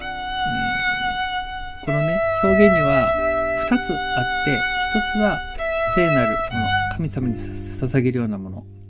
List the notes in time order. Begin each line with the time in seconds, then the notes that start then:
0.00 F#5
1.86 E5
3.71 F#5
5.58 E5
6.50 F#5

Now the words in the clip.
えー、このね表現には2つあって1つは 聖なるもの神様に捧げるようなもの。